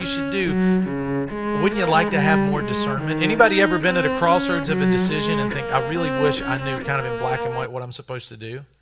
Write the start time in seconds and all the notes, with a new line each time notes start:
0.00 C#4
0.46 F#3
0.85 C#3
1.30 G#3
1.72 A#3
1.93 G#3
2.11 G3
2.57 G#3
2.97 D#3
3.40 D#4
3.84 C4
4.24 C#4
4.66 F#3
5.08 G#3
5.53 A#3
5.94 C4
6.39 C#4
6.59 C4
6.81 A#3